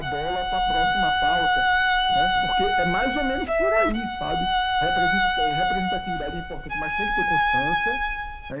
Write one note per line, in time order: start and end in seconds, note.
0.00 3.46 F#5
3.47 3.93 E5
3.93 6.68 F#5
6.68 8.53 G#5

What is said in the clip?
bola para a próxima pauta, né? Porque é mais ou menos por aí, sabe? Representatividade é importante, mas tem que ter constância. Né?